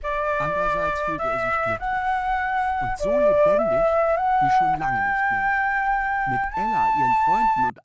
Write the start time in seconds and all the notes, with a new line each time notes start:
0.02 D5
1.18 E5
1.79 F#5
2.99 D5
3.58 E5
4.17 F#5
4.78 G5
6.52 A5